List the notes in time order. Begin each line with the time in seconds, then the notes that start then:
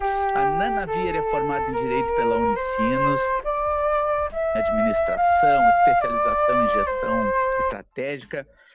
0.00 G4
0.86 A4
1.72 A#4
2.55 C5
3.44 D5
4.31 E5
5.16 F5
6.00 D5
6.86 C5